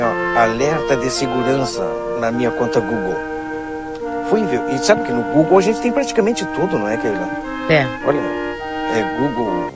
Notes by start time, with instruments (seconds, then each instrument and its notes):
0.00 bassoon F3, clarinet F4, oboe A4, flute C5
0.55 bassoon A#3, oboe A#4, flute D5
0.86 flute D#5
1.14 bassoon A3, oboe C5, flute F5
1.71 bassoon A#3, oboe A#4, flute D5
2.27 bassoon D#3, clarinet D#4, flute G5
3.98 bassoon A#3, clarinet D4, flute F5
6.28 bassoon D#4, clarinet D#4, flute G5
6.88 bassoon D4
7.42 bassoon C4, oboe C5, flute G#5
7.99 bassoon D4, clarinet F4, oboe A#4
8.56 bassoon D#4, clarinet D#4, flute G5
9.14 flute A#5
9.43 bassoon D4, clarinet F4